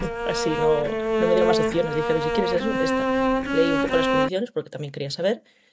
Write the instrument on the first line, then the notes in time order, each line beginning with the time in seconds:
cello
0.00 A#3
0.86 A3
1.72 A#3
2.59 C4
3.45 C#4
3.88 C4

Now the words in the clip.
así no, no me dieron más opciones, dijeron, si quieres eso, esta. Leí un poco las condiciones porque también quería saber